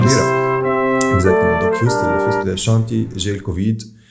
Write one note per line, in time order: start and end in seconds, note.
0.00 0.63 C3
0.00 0.60 E4
0.00 1.23 G4
0.00 0.62 C5
0.60 1.22 C4
0.60 1.24 C4
0.60 1.24 E5
1.23 1.85 F#3
1.23 1.84 A3
1.23 1.85 A4
1.23 1.70 D5
1.71 1.86 C5
1.84 2.47 G3
1.84 2.46 D4
1.84 2.49 G4
1.84 2.47 A#4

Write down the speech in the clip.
كبيرة. exactement donc في وسط ال chantier جاي الكوفيد